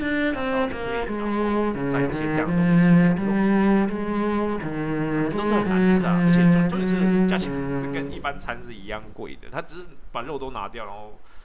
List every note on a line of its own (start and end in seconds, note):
0.00 0.34 D4
0.34 0.69 C4
0.71 1.07 A#3
1.07 1.75 G#3
1.75 2.10 C#3
2.11 2.46 D#3
2.46 3.16 F3
3.17 3.88 G3
3.89 4.59 G#3
4.62 5.32 D#3
5.32 5.65 G#3
5.65 6.00 F#3
6.00 6.71 F3
6.71 7.41 F#3
7.41 8.11 C#3